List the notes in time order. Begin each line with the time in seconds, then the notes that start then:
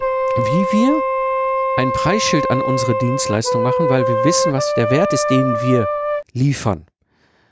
0.00 C5
3.43 B4
3.96 C5
4.54 D5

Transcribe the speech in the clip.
wie wir ein Preisschild an unsere Dienstleistung machen, weil wir wissen, was der Wert ist, den wir liefern.